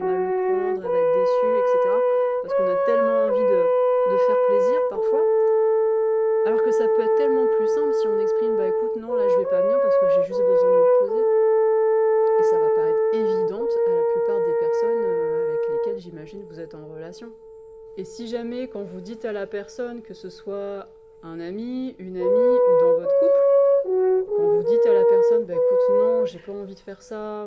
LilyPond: \new Staff \with { instrumentName = "horn" } { \time 4/4 \tempo 4 = 73 fis'4 b'2 cis''4 | b'2 a'2~ | a'2. b'8 cis''8~ | cis''8 b'4 a'2~ a'8~ |
a'8 ais'2. a'8~ | a'1~ | a'2. b'4 | cis''4 fis'8 gis'8 ais'4 b'4 | }